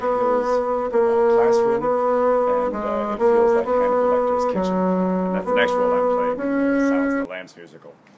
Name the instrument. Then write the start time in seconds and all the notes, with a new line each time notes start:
bassoon
0.00 B3
0.91 A#3
1.80 B3
2.72 G#3
3.18 A#3
3.64 B3
4.54 F#3
5.44 B3
6.36 C#4